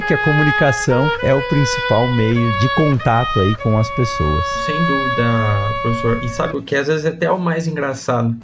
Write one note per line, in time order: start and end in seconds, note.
0.00 0.88 G#4
0.88 1.17 A#4
1.17 2.34 B4
2.34 2.94 C#5
2.98 3.58 D#5
3.58 6.55 C#5